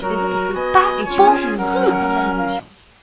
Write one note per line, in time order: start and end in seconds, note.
0.00 0.52 F#3
0.00 1.04 F#4
0.00 0.54 A#4
0.00 0.53 A#5
0.53 1.05 B3
0.53 1.04 D#5
0.53 1.55 G#5
1.04 1.58 C#4
1.04 1.58 F4
1.04 1.30 C#5
1.32 1.57 G#4
1.55 2.59 F#3
1.55 2.59 C#4
1.55 2.59 A#4
1.55 2.34 F#5
2.37 2.59 F5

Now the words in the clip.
Tu te dis, mais c'est pas Et tu vois, je ne me souviens pas de la résolution.